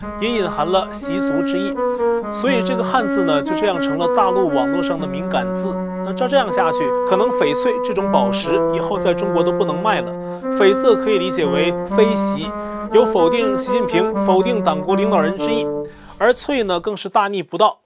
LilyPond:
\new Staff \with { instrumentName = "bassoon" } { \time 4/4 \tempo 4 = 121 gis2 cis'4. b8 | ais8 gis8 fis4 cis'4 dis'8 cis'8 | b4 cis'4 fis2~ | fis4 b2. |
g4 e4 f2~ | f4 c'2 f4 | g4 gis4 a8 b8 c'8 b8 | a8 g8 fis4 g4 d4 | }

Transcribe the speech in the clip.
也隐含了习族之意。所以这个汉字呢就这样成了大陆网络上的敏感字。那照这样下去，可能翡翠这种宝石以后在中国都不能卖了。翡字可以理解为非习。有否定习近平、否定党国领导人之意，而“翠”呢，更是大逆不道。